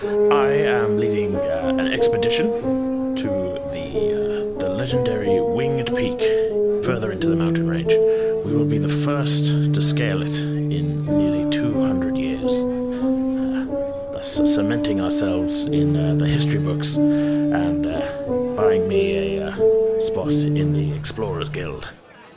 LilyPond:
\new Staff \with { instrumentName = "tuba" } { \time 4/4 \tempo 4 = 92 gis2 cis'8 c'8 ais4 | c'4 cis'4 gis4 cis'8 b8 | ais4 b8 a8 gis8 fis8 e4 | a4 d2.~ |
d4 d'4 c'4 b4 | c'4 cis'4 d'2 | d2 d'4. cis'8 | b8 a8 g4 a4 d4 | }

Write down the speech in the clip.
I am leading uh, an expedition to the uh, the legendary Winged Peak, further into the mountain range. We will be the first to scale it in nearly 200 years, uh, thus cementing ourselves in uh, the history books and uh, buying me a spot in the Explorers Guild.